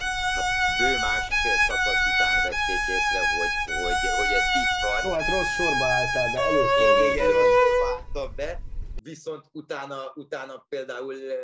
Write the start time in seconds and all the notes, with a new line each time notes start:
0.00 F#5
1.30 G#5
1.69 F#5
2.52 G#5
3.67 F#5
5.19 G#5
6.36 C#5
7.18 B4